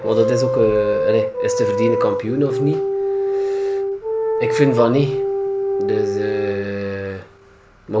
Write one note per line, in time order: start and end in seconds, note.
0.00 1.33 C5
1.33 2.23 B4
2.25 4.01 G4
4.01 4.91 A4
4.91 6.70 G4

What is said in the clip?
want dat is ook, allee, is te verdienen kampioen of niet? Ik vind van niet. Dus, maar